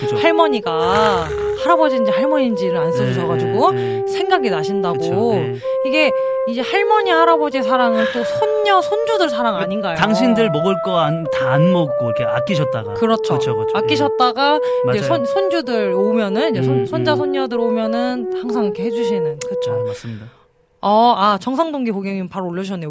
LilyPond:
\new Staff \with { instrumentName = "horn" } { \time 4/4 \tempo 4 = 96 gis'4 ais'4 gis'8 c''4. | b'4 g'2.~ | g'4 c''4. ais'4. | c''4 d''2. |
e''2 c''4 d''4 | c''8 ais'8 a'2 b'4 | cis''4 b'4 a'8 g'8 fis'4 | b'8 cis''8 fis'8 gis'8 ais'4 b'4 | }